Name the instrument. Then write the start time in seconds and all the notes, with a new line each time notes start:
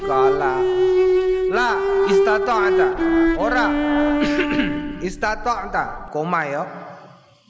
viola
0.00 G4
0.39 F#4
1.66 G4
2.51 F#4
2.98 E4
3.39 D4